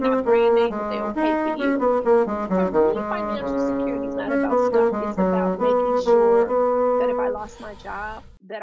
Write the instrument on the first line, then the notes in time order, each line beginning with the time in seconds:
bassoon
0.00 C4
0.25 A#3
0.69 G#3
1.15 D#4
1.58 C#4
1.78 B3
2.04 A#3
2.25 G#3
2.49 F#3
2.72 D#3
2.93 G#3
3.39 C#3
4.26 C#4
4.48 B3
4.71 A#3
4.91 G#3
5.16 F#3
5.58 B3
6.04 A#3
6.46 B3